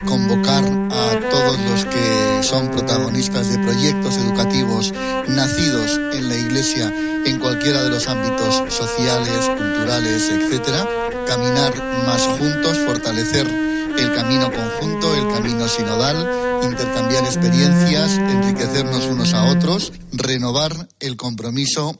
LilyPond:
\new Staff \with { instrumentName = "cello" } { \time 4/4 \tempo 4 = 97 g4. a8 b8 g8 c'4 | c4 g2. | c'8 d'4. dis'2 | d'4 c'4 ais4 c'8 d'8 |
dis'4 ais4 b4 c'4 | d'4 dis'4. d'8 c'8 ais8 | gis4 ais4 b4 c'4 | f4 g4 c4 f4 | }